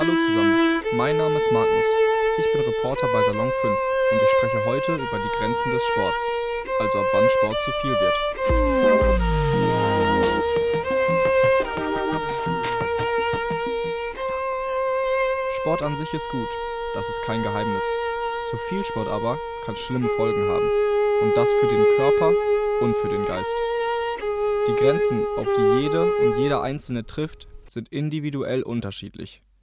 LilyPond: \new Staff \with { instrumentName = "violin" } { \time 4/4 \tempo 4 = 72 e'4 a'2~ a'8 b'8 | c''2 ais'2 | c''4 d''4 c''4 ais'4~ | ais'4 c''4 ais'2~ |
ais'4 c''2 ais'4~ | ais'1 | gis'1 | ais'4 gis'4. g'8 gis'4 | }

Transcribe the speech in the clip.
Hallo zusammen, mein Name ist Magnus. Ich bin Reporter bei Salon 5 und ich spreche heute über die Grenzen des Sports, also ab wann Sport zu viel wird. Salon 5. Sport an sich ist gut, das ist kein Geheimnis. Zu viel Sport aber kann schlimme Folgen haben. Und das für den Körper und für den Geist. Die Grenzen, auf die jede und jeder Einzelne trifft, sind individuell unterschiedlich.